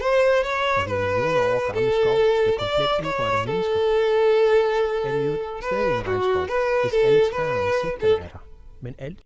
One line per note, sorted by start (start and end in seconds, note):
0.00 0.43 C5
0.43 0.86 C#5
0.86 1.73 B4
1.73 2.58 A4
2.58 3.01 D5
3.03 3.46 C#5
3.46 5.61 A4
5.61 6.04 B4
6.06 6.48 F#4
6.48 6.90 B4
6.90 7.31 A4
7.31 7.96 B4
8.00 8.22 A4